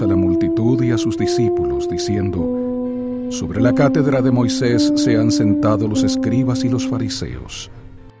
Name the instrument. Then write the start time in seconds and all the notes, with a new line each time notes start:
tuba
0.00 E4
1.18 F4
2.36 B3
3.56 C4
4.70 D4
5.93 C4